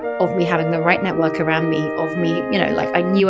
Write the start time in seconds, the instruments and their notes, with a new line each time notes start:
0.00 tuba A#3, trombone A#4, horn D5, trumpet F5
1.08 tuba D#4, trombone G4, horn A#4, trumpet D#5
2.15 tuba C4, trombone G#4, horn C5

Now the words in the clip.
of me having the right network around me, of me, you know, like I knew